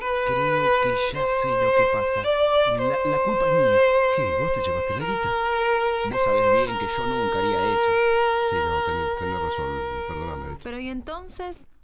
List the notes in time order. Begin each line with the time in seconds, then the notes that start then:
0.00 B4
1.14 C5
2.23 D5
2.78 C5
4.99 A#4
6.12 C5
6.66 A#4